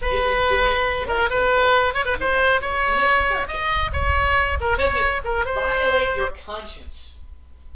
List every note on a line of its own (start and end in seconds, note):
0.01 1.07 B4
1.07 1.29 A#4
1.30 1.94 B4
1.94 2.05 C#5
2.05 2.16 B4
2.20 2.61 C5
2.61 3.47 C#5
3.47 3.91 D#5
3.92 4.58 C#5
4.60 4.77 A#4
4.77 5.21 C#5
5.24 5.45 A#4
5.45 6.31 C5